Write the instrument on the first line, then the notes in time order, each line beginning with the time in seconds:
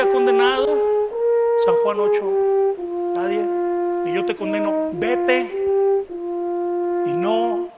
horn
0.00 G4
0.54 G#4
1.11 A#4
1.93 G#4
2.20 G4
2.77 F4
4.38 D#4
4.93 F4
5.49 G4
6.09 F4